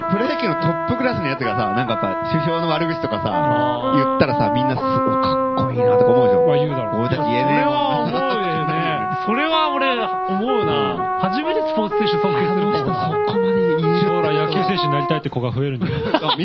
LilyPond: \new Staff \with { instrumentName = "trombone" } { \time 4/4 \tempo 4 = 126 e'2. fis'4 | e'2. d'4 | c'4 d'4 c'2 | b2 e'4 d'4~ |
d'4 fis'2. | f'4 fis'4 gis'4 fis'4 | dis'4 gis'2 fis'8 gis'8 | ais'4 gis'4. fis'8 f'4 | }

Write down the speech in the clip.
プロ野球のトップクラスのやつがさ、なんかやっぱ首相の悪口とかさ言ったらさ、みんなすおかっこいいなとか思うでしょ。まあ言うだろう俺たち言えねえそれは思うよね。それは俺、思うな。初めてスポーツ選手尊敬するかもそな。こまで言える将来野球選手になりたいって子が増えるんだよ。手。